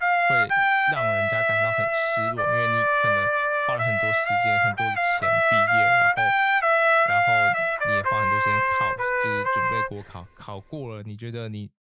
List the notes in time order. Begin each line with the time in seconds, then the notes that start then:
0.00 F5
0.49 G5
0.95 E5
2.36 D5
3.78 E5
4.25 F5
4.77 G5
4.96 F5
5.21 E5
5.67 F5
6.16 G5
6.61 E5
7.07 F5
7.54 E5
7.79 D5
8.04 C5
8.98 B4
9.44 C5